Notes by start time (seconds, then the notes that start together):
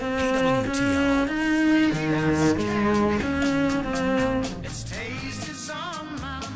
0.00 C4
0.66 C#4
1.27 D#4
1.92 D#3
2.56 G#3
3.21 C#4
3.84 C4